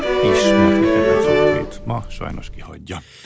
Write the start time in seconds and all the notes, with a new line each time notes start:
0.00 B3 F#4 B4 D5
0.21 A3
0.41 G3 E4
0.83 A3 C#5
1.02 F#4 A4
1.13 G4
1.23 D3 F#4 D5